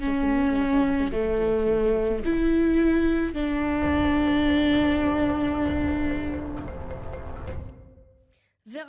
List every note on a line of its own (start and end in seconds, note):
0.00 1.11 C#4
1.12 2.23 A3
2.25 3.33 E4
3.33 6.66 D4